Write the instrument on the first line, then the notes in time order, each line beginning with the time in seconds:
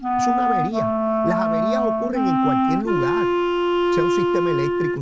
clarinet
0.00 B3
0.70 A3
2.11 C4
2.84 F4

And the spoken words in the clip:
Es una avería. Las averías ocurren en cualquier lugar, sea un sistema eléctrico,